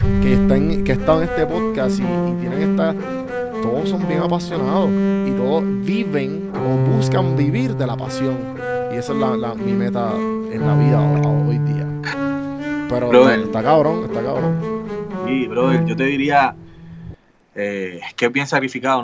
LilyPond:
\new Staff \with { instrumentName = "double bass" } { \time 4/4 \tempo 4 = 119 g2 c'8 b8 a8 g8 | f4 g4 c'8 b8 a8 g8 | f4 g2.~ | g4 c2. |
c'4 b4 a4 g4 | a4 d2. | cis'4 d'4 a4 b8 a8 | gis8 e8 a8 gis8 fis4 e4 | }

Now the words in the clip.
que, está en, que ha estado en este podcast y, tienen esta, todos son bien apasionados. Y todos viven o buscan vivir de la pasión. Y esa es la, mi meta en la vida hoy día. Pero está, cabrón, está cabrón. Sí, brother, yo te diría, eh, que es bien sacrificado.